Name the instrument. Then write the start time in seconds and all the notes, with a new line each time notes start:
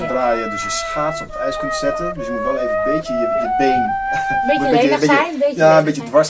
flute
0.00 E5
1.28 D#5
2.16 C#5
2.58 D#5
3.04 E5
3.44 F#5
3.87 G5